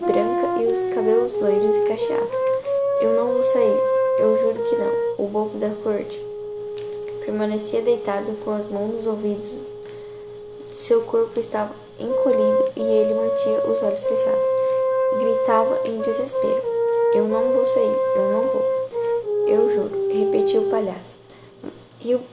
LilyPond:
\new Staff \with { instrumentName = "horn" } { \time 4/4 \tempo 4 = 92 f'4 fis'4 gis'4 ais'8 c''8 | cis''4 c''2 ais'4 | gis'1~ | gis'1~ |
gis'2~ gis'8 c''4 cis''8~ | cis''4. c''2~ c''8~ | c''8 cis''8 c''8 ais'4 c''4.~ | c''4 ais'8 gis'4 g'4. | }